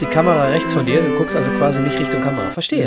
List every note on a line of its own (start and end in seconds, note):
0.00 0.41 G#3
0.00 0.43 B3
0.00 0.44 B4
0.00 0.42 E5
0.41 0.62 A3
0.41 1.29 C4
0.41 0.87 E4
0.41 0.84 C5
0.64 0.86 E3
0.86 1.06 F3
0.86 1.28 A4
0.86 1.73 D5
1.06 1.27 D3
1.28 1.72 G3
1.28 1.69 B3
1.28 2.55 G4
1.69 2.55 C3
1.69 2.32 C4
1.69 2.55 E5
2.36 2.55 D4